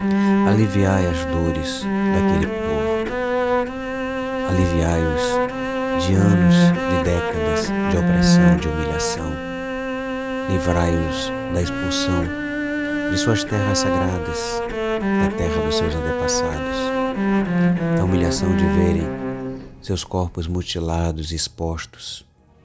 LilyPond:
\new Staff \with { instrumentName = "cello" } { \time 4/4 \tempo 4 = 98 g4 c'2 g4 | a4 b4 c'2 | b4 c'4 f4 c'8 ais8 | a8 g8 f4 ais4 c'4~ |
c'2. cis'4 | d'2 c'4 ais4 | a8 g8 a4 b4 c'4 | g8 f8 e8 c8 g4 c4 | }